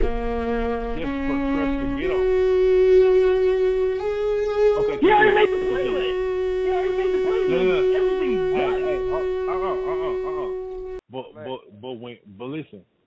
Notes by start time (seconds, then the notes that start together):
0.01 A#3
1.02 C#4
2.02 F#4
3.99 G#4
5.03 F#4